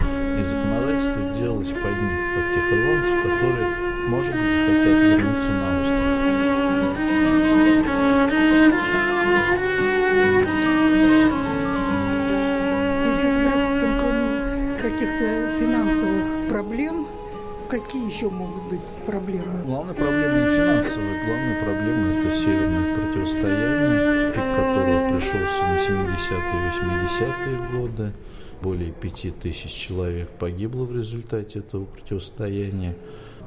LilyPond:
\new Staff \with { instrumentName = "cello" } { \time 4/4 \tempo 4 = 69 cis'2 f'2~ | f'4 dis'4 cis'2 | dis'4 cis'8 dis'8 f'4 fis'4 | dis'4 cis'2.~ |
cis'4 dis'2 gis'4~ | gis'2. d'4 | dis'2. d'4 | c'4 g'4 f'2 | }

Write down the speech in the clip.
И законодательство делалось под них, под тех ирландцев, которые, может быть, захотят вернуться на остров. В связи с Брекситом, кроме каких-то финансовых проблем, Какие еще могут быть проблемы? Главная проблема не финансовая. Главная проблема– это северное противостояние, пик которого пришелся на 70-е и 80-е годы. Более 5 тысяч человек погибло в результате этого противостояния